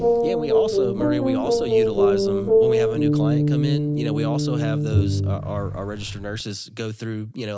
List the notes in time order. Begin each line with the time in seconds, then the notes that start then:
0.00 A#3
0.47 A3
0.72 G3
0.99 D4
1.19 C4
1.45 A#3
1.68 A3
1.96 G3
2.47 A3
2.94 D3
4.92 G2